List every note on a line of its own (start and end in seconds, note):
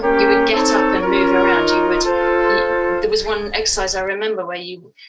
0.00 0.51 A#3
0.00 0.51 C#4
0.00 0.52 G4
0.00 2.03 C#5
0.51 1.01 C4
0.51 1.02 D#4
0.51 1.01 A4
1.01 1.53 C#4
1.01 3.05 F4
1.01 2.03 A#4
1.55 2.06 D#4
2.04 3.08 F4
2.04 3.06 A4
2.04 3.06 C5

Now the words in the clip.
you would get up and move around. You would there was one exercise I remember where you